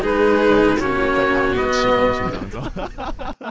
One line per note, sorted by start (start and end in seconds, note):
0.00 0.77 G#3
0.00 0.77 D#4
0.00 0.79 G#4
0.00 0.80 B4
0.79 1.55 A#3
0.79 1.56 C#4
0.79 2.33 F#4
0.79 1.56 C#5
1.55 2.32 B3
1.55 2.33 B3
1.55 2.33 D#5